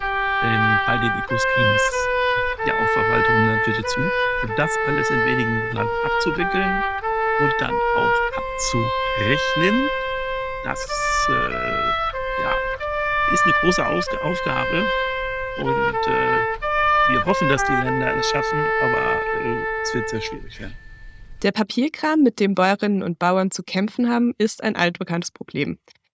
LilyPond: \new Staff \with { instrumentName = "oboe" } { \time 4/4 \tempo 4 = 94 g'2 c''4 b'4 | a'2 b'4 a'4~ | a'4 ais'4 g'4 a'4 | ais'4 c''2.~ |
c''4 d''4 e''4 c''4 | d''2 c''2~ | c''8 ais'8 a'4 d''4 c''8 g'8 | a'1 | }